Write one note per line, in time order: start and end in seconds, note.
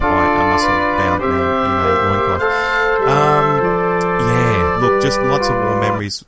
0.00 1.20 D4
0.00 1.19 F4
0.00 0.61 A4
0.00 1.20 D5
0.61 1.19 B4
1.19 1.81 C4
1.19 2.39 G4
1.19 4.79 C5
1.19 2.38 E5
1.82 2.38 A#3
2.38 2.98 A3
2.38 4.80 A4
2.38 2.98 F5
2.98 3.58 G3
2.98 3.61 E5
3.60 4.79 F3
3.60 6.00 D5
4.79 6.00 G3
4.79 5.39 G4
4.79 6.00 B4
5.39 5.99 F4